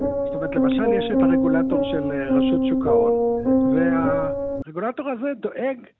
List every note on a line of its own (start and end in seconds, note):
0.00 0.55 C#4
0.55 0.83 C4
0.83 1.12 A#3
1.12 1.69 C4
1.70 2.28 C#4
2.28 2.85 C4
2.86 3.44 A#3
3.44 4.02 C4
4.03 4.61 C#4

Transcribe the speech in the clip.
זאת אומרת, למשל, יש את הרגולטור של אה, רשות שוק ההון, והרגולטור הזה דואג